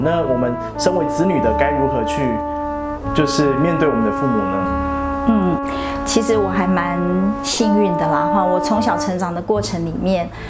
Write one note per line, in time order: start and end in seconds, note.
0.00 0.74 E4
0.74 3.00 D4
3.00 7.56 C#4
7.59 9.11 D4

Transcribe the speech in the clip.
那我们身为子女的，该如何去，就是面对我们的父母呢？嗯，其实我还蛮幸运的啦，哈，我从小成长的过程里面，